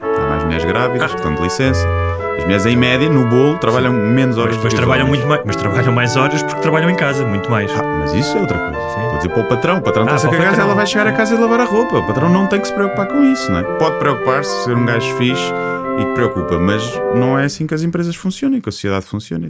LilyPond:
<<
  \new Staff \with { instrumentName = "trumpet" } { \time 4/4 \tempo 4 = 110 a'4 b'4 cis''4 d''4 | e''4 cis''2 b'4 | cis''4 d''4 e''4 fis''4 | e''2 d''4 f''4 |
a''4 g''4 f''8 g''8 a''4 | g''4 a''2 g''8 f''8 | e''4 d''2 c''4 | f''4 e''4 d''2 | }
  \new Staff \with { instrumentName = "horn" } { \time 4/4 e'2 a'4 b'4~ | b'4 a'2 b'4 | a'2 g'4 fis'4 | b'4 a'2. |
d''4 g'4 c''2~ | c''2 d''2~ | d''8 c''4. b'4 g'4 | a'4 g'4 a'4 g'4 | }
  \new Staff \with { instrumentName = "trombone" } { \time 4/4 cis'4 b4 fis'4 gis'4 | e'1~ | e'4 a8 b8 cis'4 d'4~ | d'4 cis'4 d'4. e'8 |
f'4 e'4 f'2 | e'4 f'2 g'4~ | g'4 a'4 g'8 f'8 e'4 | c'2. b4 | }
  \new Staff \with { instrumentName = "tuba" } { \time 4/4 a4 gis4 fis4 f,4 | gis4 a2 gis4 | a8 g8 fis4 e4 d4 | g4 a4 d4 d'8 c'8 |
ais8 a8 ais8 g8 a4 f4 | c'4 f'8 e'8 d'8 c'8 b4 | c'4 f4 g4 c4 | f4 c'4 fis4 g4 | }
>>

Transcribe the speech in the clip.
Há mais mulheres grávidas que estão de licença. As mulheres, em média, no bolo, trabalham menos horas Mas depois do que os trabalham homens. muito mais, mas trabalham mais horas porque trabalham em casa, muito mais. Ah, mas isso é outra coisa. Sim. Estou a dizer para o patrão. O patrão Ah, está-se a cagar, ela vai chegar a Sim. casa e lavar a roupa. O patrão não tem que se preocupar com isso, não é? Pode preocupar-se, ser um gajo fixe e que preocupa, mas não é assim que as empresas funcionam, que a sociedade funciona.